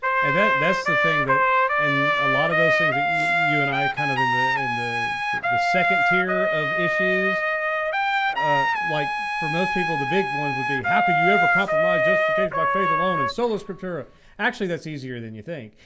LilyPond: \new Staff \with { instrumentName = "trumpet" } { \time 4/4 \tempo 4 = 144 c''2 d''4 c''4 | d''2 dis''4 f''4~ | f''4 g''8 gis''8 ais''4 gis''4~ | gis''4 f''2 dis''4~ |
dis''2. g''4 | ais''4 gis''2.~ | gis''2 f''2 | dis''2 cis''2 | }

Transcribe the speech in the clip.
and that that's the thing that, and a lot of those things that you, you and I kind of in the in the the, the second tier of issues. Uh, like for most people, the big ones would be how could you ever compromise justification by faith alone and sola scriptura? Actually, that's easier than you think.